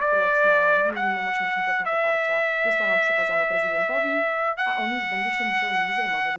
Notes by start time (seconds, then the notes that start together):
0.00 D5
0.95 F#5
1.85 E5
4.57 F#5